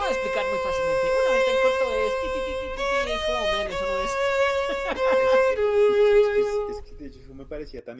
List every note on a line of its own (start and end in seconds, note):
0.00 2.76 C5
2.76 3.06 C#5
3.06 3.68 D#5
3.70 4.94 C#5
4.95 5.55 C5
5.55 6.79 G#4